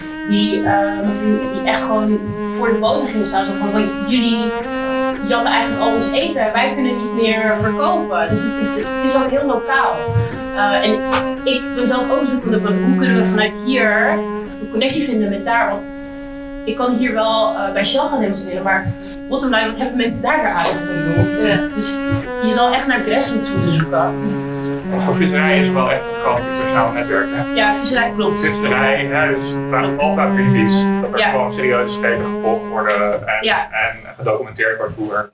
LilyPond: \new Staff \with { instrumentName = "cello" } { \time 4/4 \tempo 4 = 58 dis'4 c'4 gis4 cis'4 | ais8 c'8 cis'4 gis2 | cis'8 c'8 ais4 c'4 cis'4 | fis4 gis4 cis'2~ |
cis'1 | d'4 cis'8 b8 cis'4 cis4 | fis4 ais8 c'8 cis'4 gis4 | cis4 g4 gis2 | }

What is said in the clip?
die, ehm, die echt gewoon voor de boten gingen staan. Zo van, want jullie jatten eigenlijk al ons eten en wij kunnen niet meer verkopen. Dus het, het, is ook heel lokaal. Eh, en ik ben zelf ook zoekende, hoe kunnen we vanuit hier een connectie vinden met daar? Want ik kan hier wel eh, bij Shell gaan demonstreren, maar bottom line, wat hebben mensen daar weer aan als ik dat doe? Ja. Dus je zal echt naar grassroots moeten zoeken. Voor visserij is er wel echt een groot internationaal netwerk. Hè? Ja, visserij klopt. Visserij, hè, dus vooral vanuit Greenpeace, dat er Ja. gewoon serieus schepen gevolgd worden en, Ja. en gedocumenteerd wordt hoe er.